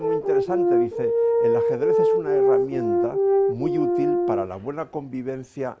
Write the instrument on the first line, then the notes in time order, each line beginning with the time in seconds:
horn
0.00 A4
0.23 G4
0.46 F4
0.91 A#4
1.79 A4
2.23 G4
2.71 F4
3.11 G4
3.59 F4